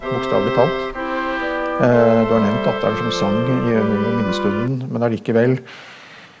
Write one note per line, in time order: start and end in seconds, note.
0.00 0.92 C3
0.00 0.95 G4
0.00 0.93 C5
0.00 0.92 E5
0.92 1.37 C4
0.92 1.88 E4
0.92 1.87 G4
0.92 1.39 C5
1.37 1.84 B3
1.37 1.87 D5
1.87 2.33 A3
1.87 3.74 A4
1.87 3.74 C5
1.87 2.80 E5
2.33 2.80 G3
2.81 3.73 F3
2.81 4.68 D5
3.73 4.66 G3
3.73 4.21 G4
3.73 4.68 B4
4.23 4.68 F4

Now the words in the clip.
Bokstavelig talt. Du har nevnt datteren som sang under minnestunden, men allikevel